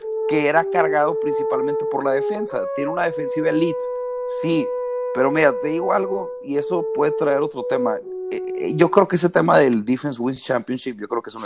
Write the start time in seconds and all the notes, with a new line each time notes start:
0.00 A4
0.52 G4
0.99 A4
1.99 G#4
2.48 C#5
3.00 B4
6.54 A4
7.56 B4
8.03 F#4